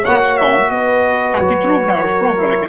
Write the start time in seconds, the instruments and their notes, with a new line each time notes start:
0.00 trombone F#4, horn C#5, trumpet F#5
0.07 tuba A#3
0.37 trumpet E5
0.70 tuba B3, horn B4, trumpet D#5
1.38 tuba F#3, trumpet C#5
2.00 horn A#4
2.37 trombone E4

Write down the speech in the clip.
glas komt, gaat hij terug naar oorspronkelijke